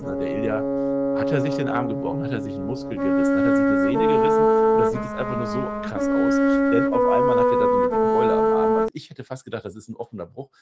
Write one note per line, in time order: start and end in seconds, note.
0.00 2.95 C#3
2.95 3.93 C#4
3.93 4.91 A3
4.93 5.91 G#3
5.94 6.90 C#4
6.90 7.89 B3
7.90 8.88 A3